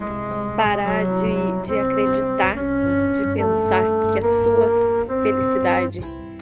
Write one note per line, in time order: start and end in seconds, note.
0.00 0.83 G#3
0.84 1.67 F#3
1.67 2.51 C4
2.54 3.37 C#4
3.37 4.21 A3
4.21 5.06 A#3
5.07 5.90 C4